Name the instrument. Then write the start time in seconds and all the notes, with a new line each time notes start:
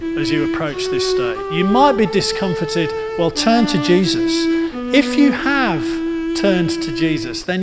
viola
0.01 E4
0.71 F#4
1.34 G4
2.04 A4
3.35 D4
4.03 E4
4.72 B3
5.38 E4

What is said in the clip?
as you approach this day. You might be discomforted, well, turn to Jesus. If you have turned to Jesus, then